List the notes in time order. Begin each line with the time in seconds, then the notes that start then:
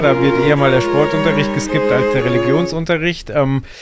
0.00 A#2 C#4 F4 A#4
0.53 A#3 F4 A#4 C#5
0.82 G#3
1.11 G3 D#4
1.65 G#3 G#4 C5
2.18 C#3 F4 C#5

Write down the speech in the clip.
Da wird eher mal der Sportunterricht geskippt als der Religionsunterricht. Ähm,